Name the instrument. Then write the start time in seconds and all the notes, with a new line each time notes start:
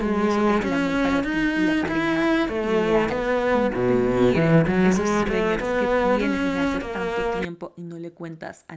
cello
0.00 G#3
0.62 C#4
1.23 D#4
1.88 E4
2.48 A3
3.09 B3
3.74 B2
4.34 E3
4.67 F#3
4.95 G#3
5.28 A3
5.59 B3
6.20 C#4
6.80 A#3